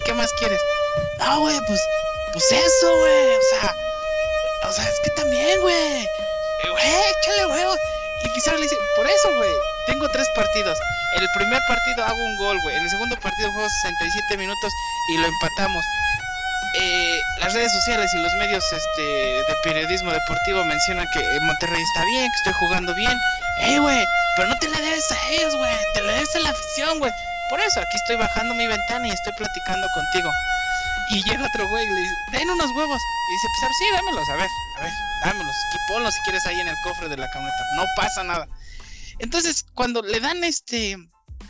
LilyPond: \new Staff \with { instrumentName = "violin" } { \time 4/4 \tempo 4 = 50 d''4 dis''4 c''4 dis''4 | d''4 dis''2 d''4 | dis''4 f''4 g''4 gis''4 | ais''4 gis''8 fis''4 f''4 dis''8~ |
dis''8 f''4 fis''8 ais''8 gis''8 fis''8 f''8~ | f''8 dis''2 f''4.~ | f''8 fis''4. gis''4 ais''4~ | ais''4 gis''2 fis''4 | }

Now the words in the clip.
¿Qué más quieres? No, güey, pues, pues eso, güey. O sea, o sea, es que también, güey. Eh, güey, échale huevos. Y Pizarro le dice, por eso, güey. Tengo tres partidos. En el primer partido hago un gol, güey. En el segundo partido juego 67 minutos y lo empatamos. Eh, las redes sociales y los medios este, de periodismo deportivo mencionan que Monterrey está bien, que estoy jugando bien. ¡Ey, güey! Pero no te le debes a ellos, güey. Te le debes a la afición, güey. Por eso, aquí estoy bajando mi ventana y estoy platicando contigo. Y llega otro güey y le dice, den unos huevos. Y dice Pizarro, sí, dámelos, a ver, a ver, dámelos. Y ponlos si quieres ahí en el cofre de la camioneta. No pasa nada. Entonces, cuando le dan este